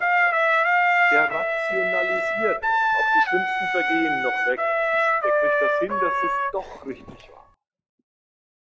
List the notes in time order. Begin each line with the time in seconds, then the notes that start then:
0.00 F5
0.32 E5
0.64 F5
1.30 E5
2.62 A5
3.26 F#5
4.57 E5
5.21 D5
5.89 C#5